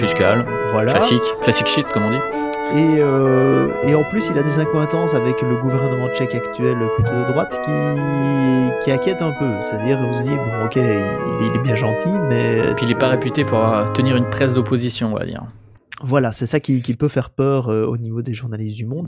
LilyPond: <<
  \new Staff \with { instrumentName = "trumpet" } { \time 4/4 \tempo 4 = 130 e''4 b'4 cis''4 d''4 | e''4 fis''2 d''4 | e''4. d''8 cis''2~ | cis''16 e''2 cis''4 fis''8.~ |
fis''16 dis''4 gis''2 fis''8.~ | fis''4~ fis''16 gis''4 e''4 dis''8.~ | dis''16 cis''4 dis''4 b'4 ais'8.~ | ais'8 gis'2.~ gis'8 | }
  \new Staff \with { instrumentName = "horn" } { \time 4/4 gis'8 a'8 b'4. a'4 gis'8 | a'2. b'4~ | b'4 a'8 gis'8 a'2~ | a'16 b'2 a'4 cis''8.~ |
cis''16 b'2.~ b'8.~ | b'8. a'8 gis'4. ais'8 b'8.~ | b'4~ b'16 ais'4 gis'4.~ gis'16 | g'4 dis'2. | }
  \new Staff \with { instrumentName = "trombone" } { \time 4/4 b4 e'2 d'4 | e'4 d'4. e'8 fis'4 | b4 e'2.~ | e'2.~ e'16 cis'8.~ |
cis'16 fis'4 e'2~ e'8.~ | e'16 dis'2 e'8 fis'8 gis'8.~ | gis'4~ gis'16 dis'2 e'8. | dis'8. cis'16 c'2. | }
  \new Staff \with { instrumentName = "tuba" } { \time 4/4 e8 fis8 gis4 a4 b4 | cis'4 d'4. cis'8 b8 a8 | gis8 fis8 e4 a2~ | a16 gis2 a4 ais8.~ |
ais16 b4 e8 fis8 g8 a8 b8.~ | b4~ b16 c'4 cis'4 gis8 fis16~ | fis16 f4 g4 gis4 cis8. | dis4 gis,2. | }
>>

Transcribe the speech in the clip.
fiscal, Voilà. classique, classique shit, comme on dit. Et, euh, et en plus, il a des accointances avec le gouvernement tchèque actuel, plutôt de droite, qui, qui inquiète un peu. C'est-à-dire, on se dit, bon, ok, il, il est bien gentil, mais. Puis il n'est pas réputé pour avoir- tenir une presse d'opposition, on va dire. Voilà, c'est ça qui, qui peut faire peur euh, au niveau des journalistes du monde.